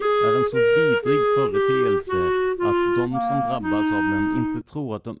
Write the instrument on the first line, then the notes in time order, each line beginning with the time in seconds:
clarinet
0.00 G#4
0.52 A#4
1.02 G#4
1.50 G4
2.06 F#4
2.56 F4
3.10 A#3
3.60 D#4